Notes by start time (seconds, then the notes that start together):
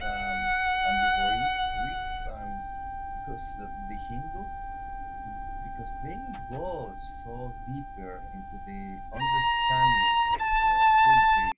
0.00 F#5
2.30 G5
9.19 A#5
10.38 A5